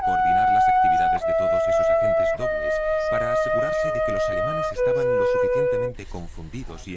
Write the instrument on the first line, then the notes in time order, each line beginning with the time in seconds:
flute
0.00 F#5
1.20 E5
2.38 D#5
4.75 B4